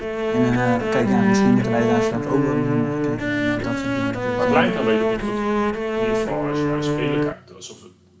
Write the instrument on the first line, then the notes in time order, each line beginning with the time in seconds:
cello
0.00 A3
0.55 B3
0.80 A3
1.04 G3
1.62 A3
2.13 D3
3.19 D4
3.62 C#4
4.14 B3
4.65 A3
5.21 G#3
5.74 A3
6.28 D3